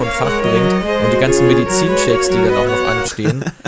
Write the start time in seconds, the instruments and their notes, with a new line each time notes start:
0.00 cello A#3, viola A#4, violin C#5 F5
0.23 cello G#3, violin F#5
0.42 cello F#3, violin D#5
0.81 cello G#3, viola G#4, violin C5
1.08 viola F#4
1.24 cello C#3, viola F4, violin G#4 C#5
1.65 cello F#3, viola F#4, violin A#4
1.86 cello G#3, violin B4
2.08 cello A#3, violin C#5
2.28 cello F#3, violin A#4
2.46 cello B3, violin B4 D#5
2.66 violin C#5 F#5
2.89 cello A#3